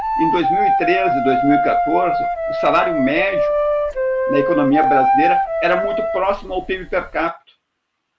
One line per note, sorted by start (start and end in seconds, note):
0.00 0.39 A5
0.42 0.80 G5
0.80 2.35 F5
2.35 3.13 E5
3.13 3.91 D5
3.94 4.70 C5
4.70 5.46 G5
5.46 6.24 E5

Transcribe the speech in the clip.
em 2013 e 2014, o salário médio na economia brasileira era muito próximo ao PIB per capita.